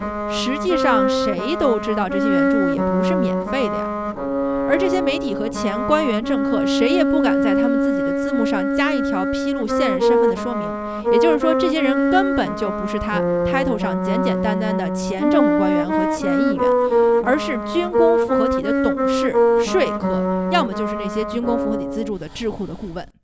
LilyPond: \new Staff \with { instrumentName = "bassoon" } { \time 4/4 \tempo 4 = 87 gis4 c'4 gis4 cis'4 | fis4 gis4 cis2 | gis4 cis'2.~ | cis'2 c'8 ais8 gis4 |
ais8 c'8 cis'4 gis4 f4 | fis2 d'4 dis'8 cis'8 | b8 ais8 gis4 ais8 c'8 cis'8 c'8 | ais8 gis8 fis4 gis4 cis4 | }